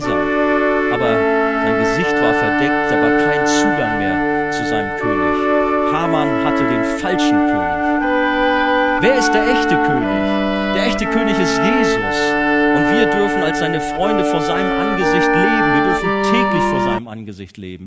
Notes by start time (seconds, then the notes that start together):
0.00 D4 F#4 A4 D5
0.97 A3 C#4 E5
1.99 D3 D4 F#5
4.98 D4 F#4 D5
5.99 C#4 E4 E5
6.98 D4 F#5
8.00 B3 B4 G5
9.00 A3 F#4 F#5
9.99 G3 B4 E5
10.99 A3 C#4 A4
12.00 D3 D4 F#5
13.99 D4 A4 D5
14.49 C#4
14.99 A#3 D4 G5
15.50 A3
15.99 G3 G4 A#5
16.49 F4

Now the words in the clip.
sein. Aber sein Gesicht war verdeckt, da war kein Zugang mehr zu seinem König. Haman hatte den falschen König. Wer ist der echte König? Der echte König ist Jesus. Und wir dürfen als seine Freunde vor seinem Angesicht leben. Wir dürfen täglich vor seinem Angesicht leben.